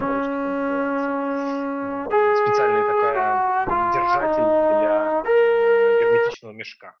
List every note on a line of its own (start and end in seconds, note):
0.00 2.10 C#4
2.10 3.14 G#4
3.14 3.67 F#4
3.69 4.21 F4
4.21 5.24 D#4
5.24 6.30 A#4